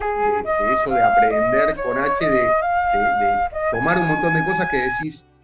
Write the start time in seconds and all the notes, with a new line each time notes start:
0.00 G#4
0.44 D#5
0.89 F5
1.30 D#5
1.76 C#5
2.20 D#5
2.61 F5
3.52 D#5
3.72 G#5